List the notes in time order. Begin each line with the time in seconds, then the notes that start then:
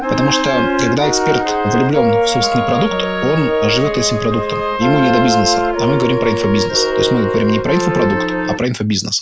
0.00 C4 D#4 C5 G#5
0.49 C#4 F4
0.95 D#4 F#4 F#5
1.01 A#4
1.42 G#4 C5
1.92 A#3 A#4 C#5 F5
2.39 G#3
2.88 F#3 D#5
3.34 D#3
3.82 G#3 G#4
4.30 C5
4.79 A3 F4 F5
5.72 A#3 A#4 C#5
6.68 D#3 F#4 C5
7.63 F3 F4 A4
8.09 D#4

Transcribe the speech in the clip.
Потому что, когда эксперт влюблен в собственный продукт, он живет этим продуктом. Ему не до бизнеса. А мы говорим про инфобизнес. То есть мы говорим не про инфопродукт, а про инфобизнес.